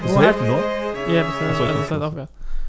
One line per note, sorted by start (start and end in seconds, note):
0.00 0.93 G#3
0.00 1.90 G#4
0.00 0.94 C5
0.00 0.94 D#5
0.93 1.88 C#3
0.93 1.89 C#5
0.93 1.90 E5